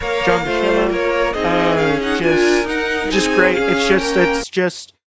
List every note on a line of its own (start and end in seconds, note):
0.00 0.45 A#3
0.00 0.44 A#4
0.00 0.43 C#5
0.00 0.90 F5
0.44 0.90 A3
0.44 1.33 F4
0.44 0.89 C5
0.90 1.34 A#3
0.90 1.34 A#4
0.90 1.33 C#5
1.33 1.79 C4
1.33 1.78 D#4
1.33 2.22 G#4
1.33 1.77 D#5
1.77 2.23 C#4
1.77 1.99 C#4
1.77 1.99 F5
1.99 2.19 D#4
1.99 2.22 F#5
2.19 2.63 D4
2.19 2.64 F4
2.19 3.14 A#4
2.19 2.67 G#5
2.63 3.08 D#4
2.63 3.53 D#4
2.63 3.11 F#5
3.11 3.56 C4
3.11 3.98 G#4
3.11 3.52 G#5
3.52 4.42 C#4
3.52 4.00 C#4
3.52 3.97 F5
3.98 4.43 A#3
3.98 4.43 A#4
3.98 4.42 G5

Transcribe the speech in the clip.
John Buscema, uh, just just great. It's just it's just